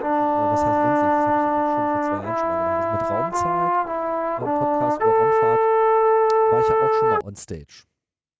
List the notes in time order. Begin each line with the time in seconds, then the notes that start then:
0.00 D4
2.23 E4
3.32 F4
3.85 E4
4.44 D4
4.99 A4